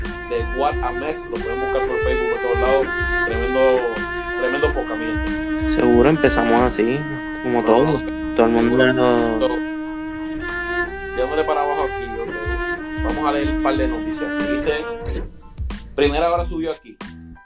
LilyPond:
\new Staff \with { instrumentName = "cello" } { \time 4/4 \tempo 4 = 127 f'2. g'4 | a'4 g'4 f'4 g'4 | f'2 dis'2~ | dis'4 d'4 dis'2~ |
dis'1~ | dis'2 f'4 g'4~ | g'2 f'4 dis'4~ | dis'2 d'4 ais4 | }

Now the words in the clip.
de What a Mess, lo pueden buscar por Facebook, por todos lados. Tremendo, tremendo pocamiento. Seguro empezamos así, como todo. Todo el mundo. Tirándole para abajo aquí, ok. Vamos a leer un par de noticias que dice. Primera hora subió aquí.